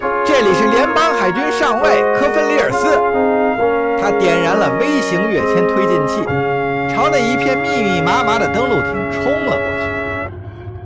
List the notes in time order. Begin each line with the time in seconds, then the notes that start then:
0.00 C#4 F4 G#4 C#5
0.48 C4
0.86 A#3 A#4
1.34 F#4
1.79 G#3 C5 D#5
2.24 A#4
2.68 C#4 F4 G#4 F5
3.12 C4 D#4
3.54 A#3 C#4 A#4
4.02 G#3
4.46 F#3 D#5
5.35 G#3 C4 G#4
6.26 C#3 C#4 F5
8.93 E5
9.41 C#4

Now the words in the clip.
这里是联邦海军上尉科芬里尔斯。他点燃了微型跃迁推进器，朝那一片密密麻麻的登陆艇冲了过去。